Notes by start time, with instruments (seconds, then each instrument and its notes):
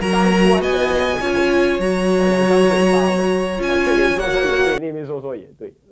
0.00 cello F#3, viola F#4, violin A#4 A#5
0.59 cello B3, violin D#5 G#5
1.20 cello C#4, viola F4, violin C#5
1.79 cello F#3, viola F#4, violin A#5
3.57 cello C#4, viola F4, violin G#5
4.18 cello A#3, violin F#5
4.24 viola F#4